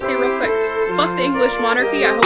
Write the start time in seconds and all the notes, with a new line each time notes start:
0.00 C4 E4 G4 C5
0.42 A3 A4
0.87 F3 F4
1.33 A#3 A#4 D5
1.57 A4
1.76 G3 A#3 G4 D#5
1.98 A3 C4